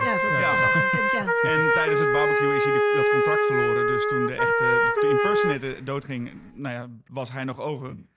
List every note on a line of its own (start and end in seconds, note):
0.00 1.24 C5
1.26 1.86 A#4
1.86 4.34 G#4
4.38 4.96 A#4
4.96 5.58 G#4